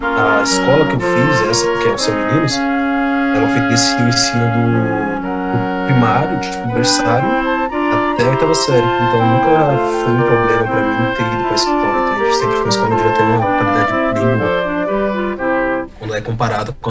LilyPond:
<<
  \new Staff \with { instrumentName = "flute" } { \time 4/4 \tempo 4 = 121 ais'2 c''4 cis''4 | dis''4 f''2.~ | f''4. gis''4 fis''4.~ | fis''4.~ fis''16 g''4~ g''16 a''8 ais''8~ |
ais''4. a''4 g''4 f''8 | g''2~ g''8 a''4.~ | a''8 ais''8 c'''8 ais''8 a''4 g''8 f''8 | e''4 d''2 c''4 | }
  \new Staff \with { instrumentName = "oboe" } { \time 4/4 f'4 ais'4 a'4 ais'4 | gis'1~ | gis'2~ gis'8 ais'4.~ | ais'4. b'4 c''4 d''8~ |
d''8 c''2.~ c''8~ | c''8 d''4 c''2 d''8~ | d''4 c''8 ais'8 c''4 d''4~ | d''8 c''4. b'4 g'4 | }
  \new Staff \with { instrumentName = "clarinet" } { \time 4/4 cis'2 f'2 | dis'4 cis'2.~ | cis'1~ | cis'4. d'4 e'4 f'8~ |
f'8 g'4 f'4 e'4 f'8~ | f'4. e'4 f'4.~ | f'8 g'4. f'8 e'8 d'4 | e'8 g'8 a'8 d'8 g'8 f'8 e'4 | }
  \new Staff \with { instrumentName = "bassoon" } { \time 4/4 ais4 fis4 f4 ais4 | c'4 cis'2.~ | cis'4. f4 fis4.~ | fis4. b4 c'4 d'8~ |
d'8 e'4 f'4 c'8 ais8 a8~ | a8 ais4 c'4 f'8 e'8 d'8 | c'8 ais8 a8 g8 a4 b4 | c'4 f4 g4 c4 | }
>>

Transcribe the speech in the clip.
a escola que eu fiz, essa que é o Seu Meninos, ela oferecia o ensino do, do primário, tipo, berçário, até a oitava série. Então nunca foi um problema para mim ter ido para a escola, entende? Sempre foi uma escola de já ter uma qualidade bem boa. Quando é comparado com